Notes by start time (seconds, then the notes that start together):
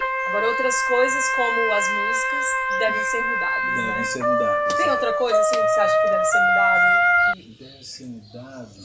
0.00 C5
4.21 D5
5.30 D#5
6.32 F5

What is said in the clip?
Agora, outras coisas, como as músicas, devem ser mudadas, Devem né? ser mudados. Tem outra coisa, assim, que você acha que deve ser mudado? Que Deve ser mudado.